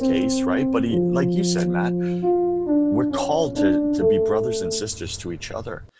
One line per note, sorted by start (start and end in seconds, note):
0.00 0.88 C4
0.92 2.22 F3
2.22 2.66 F4
2.66 3.10 D4
3.10 3.54 C#4
3.55 3.98 D4
3.98 4.86 A3